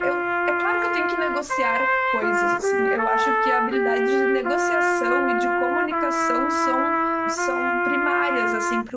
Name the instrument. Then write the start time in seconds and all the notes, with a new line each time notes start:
trumpet
0.00 F4
1.49 C5
2.22 F4
2.62 G4
2.97 A4
3.71 G4
4.44 F4
5.91 E4
7.37 F4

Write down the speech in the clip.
Eu, é claro que eu tenho que negociar coisas, assim. Eu acho que a habilidade de negociação e de comunicação são, são primárias, assim, para